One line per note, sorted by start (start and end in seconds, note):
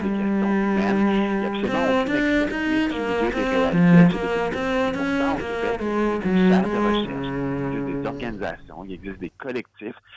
0.00 1.66 G3
1.67 2.07 C4
2.07 2.48 D4
2.50 2.90 D#4
2.90 3.31 A#3
3.33 3.72 C4
3.72 4.10 F3
4.10 4.52 A#3
4.53 4.94 C4
4.94 5.35 C#4
5.40 5.79 A#3
5.79 6.20 G#3
6.24 6.63 F#3
6.63 7.04 G#3
7.04 8.28 C#3